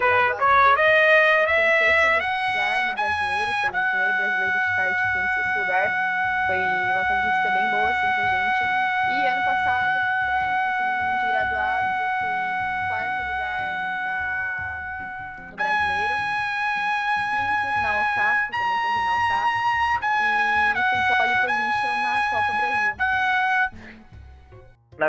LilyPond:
\new Staff \with { instrumentName = "trumpet" } { \time 4/4 \tempo 4 = 81 b'8 cis''8 dis''4 e''4 fis''4 | gis''4 fis''2.~ | fis''1~ | fis''1~ |
fis''1~ | fis''4 gis''2.~ | gis''4 ais''2 gis''4 | fis''4 gis''2 fis''4 | }